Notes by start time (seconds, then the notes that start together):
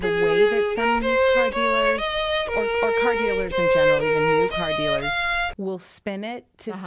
0.01 G#4
0.75 A#4
1.01 C5
1.52 C#5
1.98 D#5
2.48 A#4
3.51 C5
3.99 A#4
4.50 D#5
5.01 F5